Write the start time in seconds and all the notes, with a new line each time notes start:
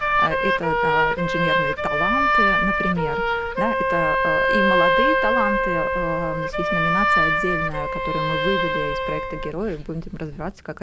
0.00 D5
0.29 C5
0.61 A#4
1.16 C5
1.77 D5
2.96 A#4
3.55 C5
6.52 D5
7.73 C5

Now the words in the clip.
это инженерные таланты, например, да, это и молодые таланты. Э, у нас есть номинация отдельная, которую мы вывели из проекта «Герои», будем развиваться как